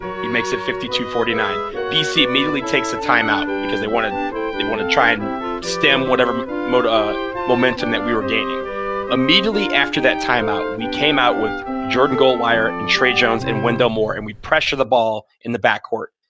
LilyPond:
<<
  \new Staff \with { instrumentName = "oboe" } { \time 4/4 \tempo 4 = 139 cis''2 dis''4 e''4 | fis''4 d''4 e''4 fis''4 | g''4 e''8 a''8 g''4 f''4 | e''4 d''4 e''4 f''4 |
g''4 a''4 g''8 f''8 dis''4 | d''4 dis''4 f''4 g''4 | f''4 g''4 f''4 e''4~ | e''4 d''2 c''4 | }
  \new Staff \with { instrumentName = "flute" } { \time 4/4 ais'2 b'2 | cis''4 b'4 a'2 | b'4 g'4 c''8 b'8 a'4 | g'8 a'8 b'4 c''4 b'4 |
c''2 d''4 c''4 | b'4 c''4 ais'8 gis'8 g'4 | c''4 g'2. | a'2 g'2 | }
  \new Staff \with { instrumentName = "clarinet" } { \time 4/4 fis'2. gis'4 | fis'2 e'4 d'4~ | d'4 c'8 d'8 e'8 d'8 c'8 d'8 | e'8 f'8 g'2 f'4 |
g'4 f'4 d'4 g'4~ | g'2 f'4 dis'4~ | dis'4 d'2 c'4~ | c'2 b4 e'4 | }
  \new Staff \with { instrumentName = "tuba" } { \time 4/4 fis2 b4 ais8 gis8 | ais4 b4 cis'4 d'4 | g4 c'8 b8 a8 g8 a8 b8 | c'4 f8 e8 c'4 d'4 |
e'4 f'4 b4 c'4 | g4 c'4 d'4 dis'4 | a4 b2 c'4 | a4 f4 g4 c4 | }
>>